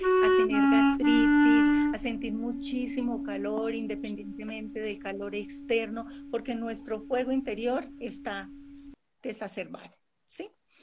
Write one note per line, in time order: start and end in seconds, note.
0.00 0.48 F#4
0.48 0.96 C#4
0.99 1.94 D4
1.94 8.94 C#4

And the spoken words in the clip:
a tener gastritis, a sentir muchísimo calor independientemente del calor externo, porque nuestro fuego interior está desacerbado, ¿sí?